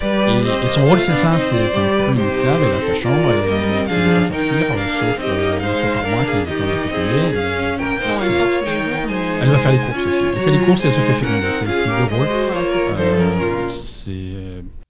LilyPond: <<
  \new Staff \with { instrumentName = "violin" } { \time 4/4 \tempo 4 = 139 d''4 dis''4 f''4 dis''8 d''8~ | d''4 c''2 d''4 | dis''4 f''4 g''4 f''4 | dis''4 f''2 dis''4~ |
dis''4 f''4 g''4 f''4 | g''4 gis''2. | ais''4 gis''4 fis''4 f''4 | dis''4 cis''4 c''8 ais'4. | }
  \new Staff \with { instrumentName = "violin" } { \time 4/4 b'4 c''4. d''8 c''4~ | c''8 b'8 g'4. a'8 ais'4~ | ais'4 gis'4 ais'4. gis'8 | g'4 c''4 ais'8 gis'8 g'4 |
gis'2 ais'8 c''8 cis''4~ | cis''4 c''2 cis''4~ | cis''4 c''4 ais'4 gis'8 ais'8 | c''4. ais'8 a'4 f'4 | }
  \new Staff \with { instrumentName = "viola" } { \time 4/4 g'2 f'8 d'8 dis'8 f'8 | g'4 dis'2 f'4 | ais8 c'8 d'4 dis'4 d'4 | dis'2 d'4 dis'4~ |
dis'4 cis'4. dis'8 f'4 | dis'2. f'4 | fis'8 f'8 dis'4 cis'8 dis'8 f'8 g'8 | gis'8 fis'8 f'4 dis'8 cis'4. | }
  \new Staff \with { instrumentName = "cello" } { \time 4/4 g4 c'8 ais8 a8 b8 c'4 | g4 c4 c'4 ais8 gis8 | g4 f4 dis4 ais4 | c'8 ais8 gis4 ais4 dis4 |
c'4 cis'4 ais2 | dis4 gis2 cis'4 | fis4 gis4 ais8 c'8 cis'4 | gis4 ais4 f4 ais,4 | }
>>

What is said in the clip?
Et, et son rôle, c'est ça, c'est un petit peu une esclave. Elle a sa chambre, elle est, elle est priée de pas sortir, euh, sauf euh, une fois par mois quand il est temps de la féconder. Et de- voilà, donc Non, elle sort tous les jours, mais Elle va faire les courses aussi. Elle fait les courses et elle se fait féconder. C'est ces deux rôles. voilà, c'est ça. Euh, c'est